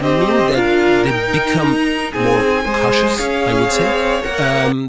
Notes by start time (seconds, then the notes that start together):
0.00 C4 G4 C5 D#5
0.53 D4 F4 A#4 F5
1.05 D#4 G5
1.60 A#5
2.12 C4 G#4 G#5
2.64 G#3 G#4 C5
3.17 C#4 C#5 F5
3.69 C4
4.23 A#3 A#4 F#5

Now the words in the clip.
mean that they become more cautious? I would say. Um,